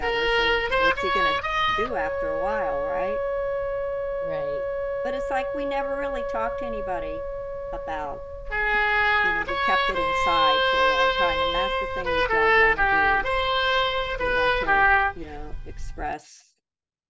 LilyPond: \new Staff \with { instrumentName = "oboe" } { \time 4/4 \tempo 4 = 127 ais'4. c''8 cis''4 dis''4 | cis''1~ | cis''1~ | cis''1~ |
cis''2 gis'2 | cis''4 c''2.~ | c''4. b'8 a'4 g'4 | c''2 b'4 g'4 | }